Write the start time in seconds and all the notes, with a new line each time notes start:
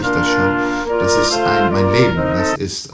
0.00 A#2 D4 F4 A#4
0.84 A#3 F4 A#4 D5
1.29 A3 C5 F5
1.70 A#3 A#4 D5
2.14 C4 D#4 D#5
2.37 A4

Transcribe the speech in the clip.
ich das schon. Das ist ein, mein Leben. Das ist